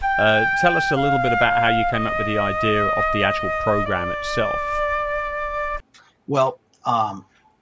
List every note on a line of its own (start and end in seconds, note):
0.01 0.95 G5
0.95 1.92 F5
1.92 3.85 D#5
3.85 5.78 D5